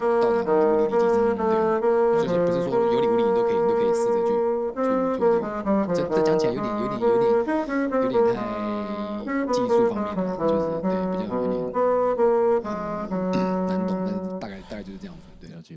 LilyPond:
\new Staff \with { instrumentName = "bassoon" } { \time 4/4 \tempo 4 = 133 ais4 dis4 ais4 a4 | ais4 f4 ais2~ | ais2~ ais8 c'4 ais8 | gis8 g8 f8 dis4 gis4 ais8~ |
ais8 dis'8 cis'8 c'8 ais8 gis4.~ | gis8 cis'8 b8 ais8 gis8 fis8 e4 | fis4 b,4 b4 ais4 | gis4 fis2. | }